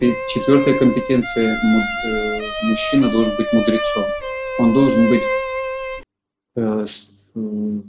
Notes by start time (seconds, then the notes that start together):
0.01 C5
1.21 F5
2.39 D#5
3.01 D5
4.20 C5